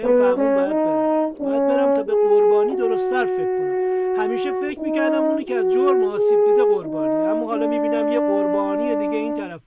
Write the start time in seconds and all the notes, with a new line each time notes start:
0.02 B3
0.35 C#4
0.66 D#4
1.39 C#4
2.06 G#4
2.70 F#4
4.77 D#4
5.46 F#4
6.12 G#4
6.82 D#4
7.50 D4